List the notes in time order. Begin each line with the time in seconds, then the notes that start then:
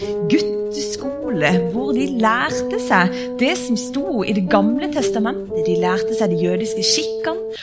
0.00 G#3
1.01 C#4
1.23 B3
1.49 A#3
1.74 G#3
1.97 F#3
2.48 B3
3.94 C#4
4.46 D4
4.97 G3
5.48 A3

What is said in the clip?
gutteskole, hvor de lærte seg det som sto i Det gamle testamentet. De lærte seg de jødiske skikkene,